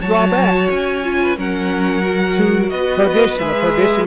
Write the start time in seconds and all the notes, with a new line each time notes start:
0.00 F#3 F#4 C#5 A5
0.70 C#4 G#5
1.03 F4
1.22 B4
1.37 F#3 C#4 A#4 F#5
2.02 F#4
2.69 B3 B4 D#5
3.38 G#3 G#4 E5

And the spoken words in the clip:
draw back to perdition, or perdition